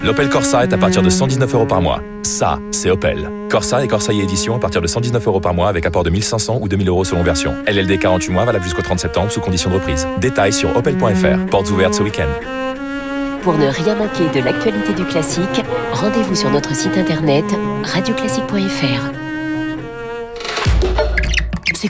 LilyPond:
\new Staff \with { instrumentName = "cello" } { \time 4/4 \tempo 4 = 94 cis'4 fis4 cis4 gis4~ | gis1~ | gis2. cis'4 | dis'4 f'4 ais4 c'4 |
cis'4 fis4 gis4 ais8 c'8 | cis'4 gis8 ais8 c'8 d'8 dis'8 cis'8 | c'8 ais8 c'8 gis8 dis'4 gis4 | c'4 cis'4 dis'4 ais4 | }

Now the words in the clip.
l'Opel Corsa est à partir de 119 euros par mois. Ça, c'est Opel. Corsa et Corsa Edition à partir de 119 euros par mois avec apport de 1500 ou 2000 euros selon version. LLD 48 mois valable jusqu'au 30 septembre sous condition de reprise. Détails sur opel.fr. Portes ouvertes ce week-end. Pour ne rien manquer de l'actualité du classique, rendez-vous sur notre site internet radioclassique.fr. C'est